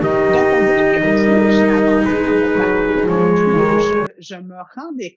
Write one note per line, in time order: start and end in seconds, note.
0.00 1.02 D#3
0.00 3.07 D#4
0.00 1.02 G4
0.00 2.04 D#5
1.02 2.04 G3
1.02 2.05 A#4
2.04 2.55 G#3
2.04 4.07 G#4
2.04 3.06 B4
2.55 3.06 F#3
3.06 3.56 F3
3.06 4.07 G#3
3.06 4.07 C#5
3.56 4.06 D#3